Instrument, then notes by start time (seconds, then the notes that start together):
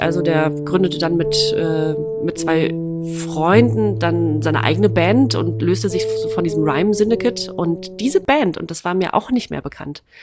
tuba
0.01 D3
1.18 A3
2.35 E3
3.51 A2
5.88 A3
6.45 G#3
7.07 F#3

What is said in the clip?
Also der gründete dann mit, äh, mit zwei Freunden dann seine eigene Band und löste sich von diesem Rhyme Syndicate. Und diese Band, und das war mir auch nicht mehr bekannt,